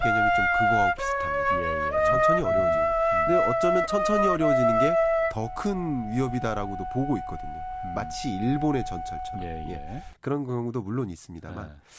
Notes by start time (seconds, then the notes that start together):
0.00 F5
0.97 C#5
1.91 D#5
2.42 E5
3.88 D#5
4.39 E5
5.31 F#5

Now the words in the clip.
개념이 좀 그거하고 비슷합니다. 예, 예. 그러니까 천천히 어려워지는 음, 거. 음. 근데 어쩌면 천천히 어려워지는 게 더 큰 위협이다라고도 보고 있거든요. 음. 마치 일본의 전철처럼. 예, 예. 예. 그런 경우도 물론 있습니다만 네.